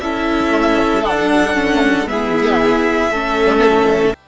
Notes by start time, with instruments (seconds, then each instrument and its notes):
0.00 cello C#4, viola E4, violin A4 E5
1.03 cello D4, viola D4, violin F#5
1.54 viola C#4
2.06 viola B3, cello E4, violin G#4 E5
3.10 cello A3, viola C#4, violin A4